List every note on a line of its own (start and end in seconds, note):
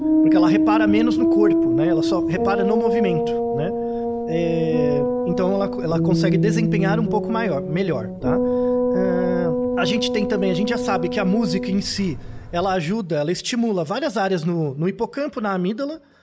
0.00 1.16 D#4
1.16 2.33 E4
2.36 4.71 A#3
4.71 5.88 B3
5.90 7.03 E3
7.03 8.21 F#3
8.24 11.76 B3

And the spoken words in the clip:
porque ela repara menos no corpo, né? Ela só repara no movimento, né? É, então ela, ela consegue desempenhar um pouco maior, melhor, tá? Ah, a gente tem também, a gente já sabe que a música em si, ela ajuda, ela estimula várias áreas no, no hipocampo, na amígdala